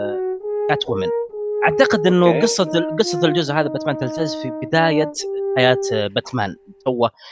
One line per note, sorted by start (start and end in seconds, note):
0.00 0.39 F#4
0.39 0.82 G#4
0.86 1.29 A#4
1.29 2.15 G#4
2.17 2.57 A#4
2.57 3.00 D#4
3.00 3.43 F4
3.43 4.73 D#4
4.74 5.17 D4
5.19 6.05 G4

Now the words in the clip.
Catwoman أعتقد إنه okay. قصة قصة الجزء هذا باتمان Telltale's في بداية حياة باتمان two